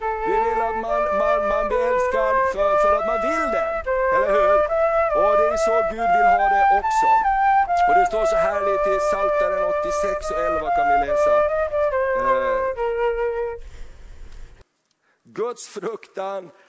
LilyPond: \new Staff \with { instrumentName = "flute" } { \time 4/4 \tempo 4 = 141 a'2 d''2 | b'4 c''4 d''4 e''4~ | e''4 c''4 d''4 e''4 | d''4 e''4 f''4 g''4 |
a''4 g''4 f''4 e''4 | d''1 | dis''4 f''4 d''4 dis''8 d''8 | c''2 ais'2 | }